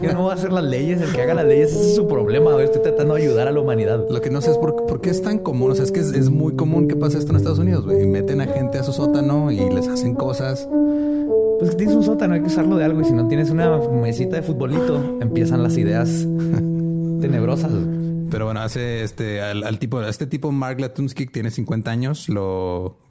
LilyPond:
\new Staff \with { instrumentName = "tuba" } { \time 4/4 \tempo 4 = 105 fis2 b8 a8 gis4 | a2.~ a8. ais16~ | ais8. fis4 g4 c4 d16~ | d8. g,4 g4 cis'4 d'16~ |
d'8. b4 cis'4 d'4 a16~ | a8. d'4 dis'4 e'4 ais16~ | ais8. fis4 b4 e4~ e16~ | e1 | }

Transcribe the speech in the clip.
Yo no voy a hacer las leyes. El que haga las leyes, ese es su problema. Yo estoy tratando de ayudar a la humanidad. Lo que no sé es por, por qué es tan común. O sea, es que es, es muy común que pase esto en Estados Unidos. Y meten a gente a su sótano y les hacen cosas. Pues que tienes un sótano, hay que usarlo de algo. Y si no tienes una mesita de futbolito, empiezan las ideas tenebrosas. Pero bueno, hace este al, al tipo, este tipo Mark Latunsky tiene 50 años, lo,